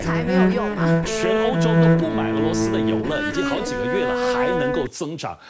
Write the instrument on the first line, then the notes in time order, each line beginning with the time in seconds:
cello
0.03 E3
0.26 F#3
0.52 G#3
0.77 E3
1.06 A3
1.52 E3
2.01 A2
3.10 D4
3.34 C#4
3.58 B3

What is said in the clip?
制裁没有用吗？全欧洲都不买俄罗斯的油了，已经好几个月了，还能够增长。